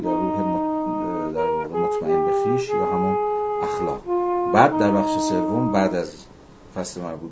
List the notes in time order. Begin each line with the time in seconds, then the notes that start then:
0.00 D#4
1.33 A#4
1.69 G#4
2.02 G4
2.65 G#4
4.03 F4
4.67 D#4